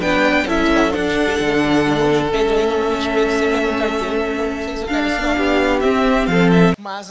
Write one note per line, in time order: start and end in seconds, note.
0.00 0.46 B3
0.00 0.47 D4
0.00 0.45 B4
0.00 0.47 G5
0.45 0.93 C#4
0.45 0.92 E4
0.45 5.34 A4
0.45 0.92 E5
0.92 2.31 D4
0.92 1.39 D4
0.92 2.32 F#5
1.39 2.32 D3
2.31 4.88 A3
2.31 4.87 C#4
2.31 4.86 E5
4.86 5.35 D4
4.86 5.81 D4
4.86 5.79 F5
5.36 5.84 B3
5.36 6.29 G4
5.80 6.74 C4
5.80 6.27 C4
5.80 6.26 E5
6.26 6.73 F3
6.26 6.74 A4
6.26 6.50 F5
6.51 6.74 E5